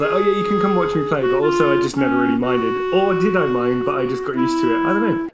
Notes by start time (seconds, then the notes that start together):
0.00 G#4
1.20 F#4
1.41 F4
1.94 C#4
2.39 F#4
4.34 E4